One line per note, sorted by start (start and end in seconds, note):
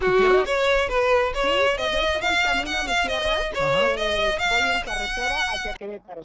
0.01 0.45 F#4
0.45 0.88 C#5
0.88 1.33 B4
1.34 1.77 C#5
1.77 2.21 D#5
2.21 2.65 F5
2.65 2.87 F#5
2.87 3.07 F5
3.07 3.52 D#5
3.54 3.96 C#5
3.96 4.39 D#5
4.39 4.83 F5
4.86 5.75 F#5